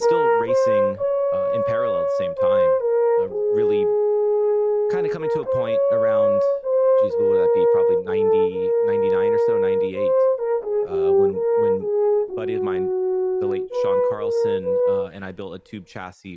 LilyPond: \new Staff \with { instrumentName = "horn" } { \time 4/4 \tempo 4 = 127 ais'4 c''4 cis''2~ | cis''4 c''4 ais'4 gis'4~ | gis'2. ais'8 c''8 | cis''2 c''4 ais'4~ |
ais'4 a'4 ais'2~ | ais'4 c''4 ais'8 gis'8 g'4 | ais'4 gis'4 fis'2~ | fis'4 b'4 ais'4 b'4 | }